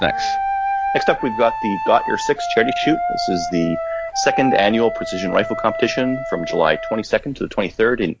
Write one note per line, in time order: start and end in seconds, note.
0.00 1.17 G5
1.17 2.34 A5
2.35 3.51 F5
3.51 4.10 E5
4.12 4.70 G5
4.70 7.05 E5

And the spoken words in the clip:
next? Next up, we've got the Got Your Six charity shoot. This is the second annual precision rifle competition from July 22nd to the 23rd in